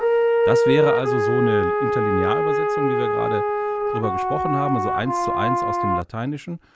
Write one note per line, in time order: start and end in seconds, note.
0.00 1.00 A#4
1.02 4.02 G#4
4.02 5.02 F#4
5.03 6.02 F4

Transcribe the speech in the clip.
Das wäre also so eine Interlinearübersetzung, wie wir gerade drüber gesprochen haben, also eins zu eins aus dem Lateinischen.